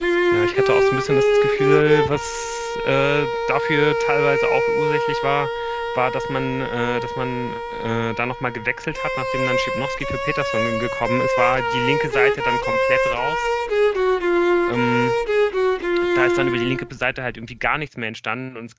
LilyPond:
\new Staff \with { instrumentName = "violin" } { \time 4/4 \tempo 4 = 114 f'4 g'4 gis'4 g'8 a'8 | ais'1~ | ais'1~ | ais'1~ |
ais'4 c''2 cis''4~ | cis''4 c''4 ais'4 gis'8 ais'8 | c''4 ais'4 gis'8 fis'8 f'4 | ais'4 gis'8 fis'8 f'2 | }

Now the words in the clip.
Ja, ich hatte auch so ein bisschen das Gefühl, was äh, dafür teilweise auch ursächlich war, war, dass man, äh, dass man äh, da nochmal gewechselt hat, nachdem dann Schipnowski für Peterson gekommen ist, war die linke Seite dann komplett raus. Ähm, da ist dann über die linke Seite halt irgendwie gar nichts mehr entstanden und es